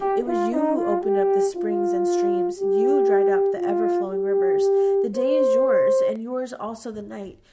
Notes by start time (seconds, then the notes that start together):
0.00 G4
0.27 F4
0.52 D#4
0.76 F4
1.01 G4
1.54 F4
2.57 G4
3.56 F4
4.07 G4
5.13 C5